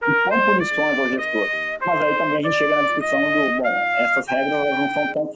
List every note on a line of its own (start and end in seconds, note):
0.01 0.31 A#4
0.31 0.59 C5
0.59 1.18 D5
1.18 1.78 D#5
1.80 2.41 C5
2.43 3.00 D5
3.00 3.61 D#5
3.63 4.24 F5
4.27 5.14 G5